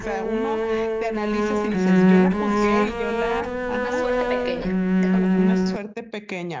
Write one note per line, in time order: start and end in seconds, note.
0.02 1.14 A3
1.14 1.72 G#3
1.73 2.31 F#3
2.32 2.88 G#3
2.88 3.44 A#3
3.44 4.59 B3
4.63 5.76 F#3